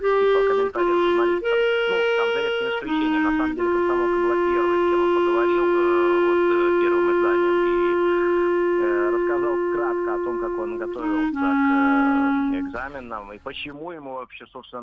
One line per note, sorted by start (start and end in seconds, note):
0.00 0.71 G4
0.75 1.41 F4
1.41 2.82 A#4
2.84 3.55 D#4
3.55 10.96 F4
10.98 11.32 D#4
11.32 12.73 C#4